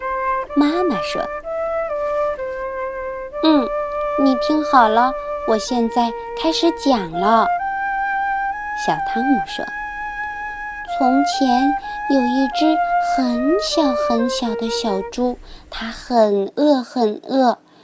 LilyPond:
\new Staff \with { instrumentName = "flute" } { \time 4/4 \tempo 4 = 127 c''4 d''2 e''4 | d''4 c''2 d''4~ | d''1 | ais'2. f''4 |
g''2 gis''4 g''4 | gis''2. f''4 | g''4 gis''4. f''4. | dis''4 d''4 c''8 ais'4. | }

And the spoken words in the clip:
妈妈说。嗯，你听好了，我现在开始讲了。小汤姆说：“从前有一只很小很小的小猪，它很饿很饿，